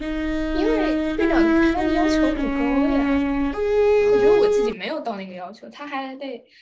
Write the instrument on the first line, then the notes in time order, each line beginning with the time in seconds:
viola
0.00 D#4
1.18 E4
1.76 D#4
2.36 C#4
3.53 G#4